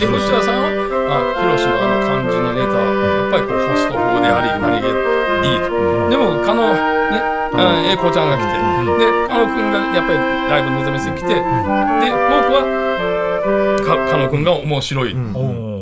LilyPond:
<<
  \new Staff \with { instrumentName = "flute" } { \time 4/4 \tempo 4 = 134 d''2 e''4 f''4 | e''4 d''2~ d''8. dis''16~ | dis''8. f''4 g''8 f''8 dis''4~ dis''16~ | dis''8. d''2 g''4~ g''16~ |
g''8. ais''2 a''4 ais''16~ | ais''8. g''2.~ g''16~ | g''4 a''4 g''4 f''4 | e''4 d''2 e''4 | }
  \new Staff \with { instrumentName = "oboe" } { \time 4/4 b'2 c''2~ | c''4.~ c''16 b'2 c''16~ | c''8. ais'2 c''4~ c''16~ | c''8. ais'2.~ ais'16~ |
ais'4.~ ais'16 c''2 d''16~ | d''8. c''2.~ c''16~ | c''2 b'8 cis''8 d''4 | c''2 b'4 c''4 | }
  \new Staff \with { instrumentName = "clarinet" } { \time 4/4 g'2. f'4 | g'4 a'8. g'2~ g'16~ | g'8. f'4 dis'8 f'8 g'4 f'16~ | f'2~ f'8. dis'4~ dis'16~ |
dis'8. f'4 g'4 f'4~ f'16~ | f'8. e'2.~ e'16~ | e'4 f'8 e'8 d'4 g'4~ | g'4 a'4 g'2 | }
  \new Staff \with { instrumentName = "bassoon" } { \time 4/4 g2 c'8 b8 a4 | g4 f8. g2 c'16~ | c'16 d'8 dis'8 d'8 dis'8 d'8 c'8 ais8 gis16~ | gis16 f8 ais4 ais,4 dis4 dis'16~ |
dis'8. d'4 e'4 f'4 ais16~ | ais8. c'2.~ c'16~ | c'4 f4 g8 a8 b4 | c'4 f4 g4 c4 | }
>>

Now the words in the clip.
でブッチャーさんはあヒロシのあの感じのネタ、やっぱりこうホスト風であり、何気いいと、でも加納ねあ英子ちゃんが来て、で加納君がやっぱりライブのネタ見せ来て、で僕はか加納君が面白い、